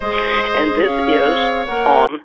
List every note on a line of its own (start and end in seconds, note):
0.00 0.83 G#3
0.00 1.68 G#4
0.00 0.82 C5
0.00 0.83 D#5
0.82 1.23 C#4
0.82 2.07 C#5
0.82 1.66 F5
1.23 1.65 C4
1.66 2.07 A#3
1.66 2.07 A#4
1.66 2.07 F#5